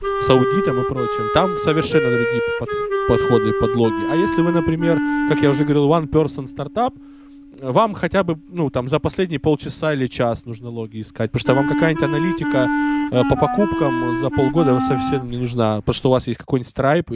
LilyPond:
\new Staff \with { instrumentName = "clarinet" } { \time 4/4 \tempo 4 = 126 g'2 gis'2 | ais'4. gis'8 g'2 | e'2 d'2 | cis'1~ |
cis'1~ | cis'1 | d'4 e'4 d'4. cis'8 | b8 e'4. d'8 c'4. | }